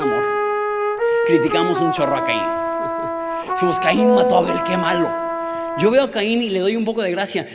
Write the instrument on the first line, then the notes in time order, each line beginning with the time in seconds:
trombone
0.00 G#4
0.98 A#4
1.49 G#4
1.74 F#4
1.97 E4
3.48 F#4
3.94 B3
4.46 E4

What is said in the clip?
amor, criticamos un chorro a Caín. Decimos, Caín mató a Abel, qué malo. Yo veo a Caín y le doy un poco de gracia.